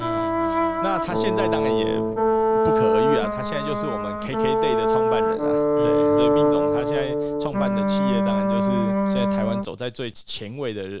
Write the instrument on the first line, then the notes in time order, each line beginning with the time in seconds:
bassoon
0.00 E4
1.09 A2
2.15 A3
3.21 G#3
4.31 A3
5.36 D3
7.52 G3